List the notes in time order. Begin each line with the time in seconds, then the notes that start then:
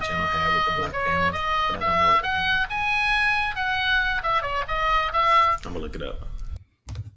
0.00 D#5
0.92 C#5
1.32 D#5
1.80 E5
2.22 F#5
2.70 G#5
3.55 F#5
4.23 E5
4.41 C#5
4.68 D#5
5.13 E5